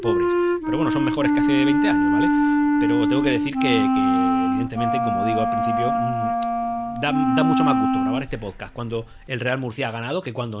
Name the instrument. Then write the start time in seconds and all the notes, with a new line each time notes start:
clarinet
0.00 F4
0.59 D#4
1.17 D4
3.50 C4
4.73 A#3
7.06 C4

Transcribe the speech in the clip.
pobres. Pero bueno, son mejores que hace 20 años, ¿vale? Pero tengo que decir que, que evidentemente, como digo al principio, mm, da, mucho más gusto grabar este podcast cuando el Real Murcia ha ganado que cuando